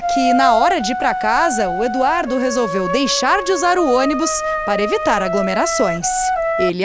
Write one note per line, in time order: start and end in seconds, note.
0.00 0.75 F5
0.76 2.25 F#5
2.25 3.74 C#5
3.74 5.23 D#5
5.23 5.98 E5
6.01 6.35 F#5
6.35 6.70 E5